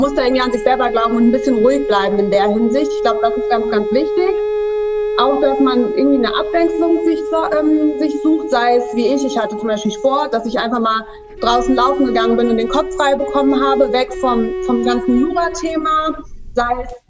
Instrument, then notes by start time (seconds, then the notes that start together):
viola
0.00 G#4
11.37 F#4
13.18 G#4
14.09 F#4